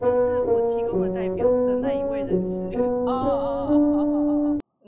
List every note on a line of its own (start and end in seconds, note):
0.01 0.46 B3
0.46 0.92 A#3
0.93 1.38 F#3
1.39 1.82 B3
1.82 2.28 C#4
2.30 2.74 F#3
2.74 3.19 B3
3.22 3.66 C#4
3.66 4.58 D4